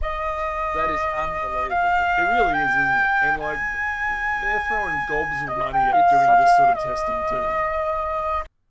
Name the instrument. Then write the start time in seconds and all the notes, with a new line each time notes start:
flute
0.01 D#5
1.69 F5
2.53 G5
3.39 G#5
5.47 D#5
5.72 G5
5.92 F5
6.74 D#5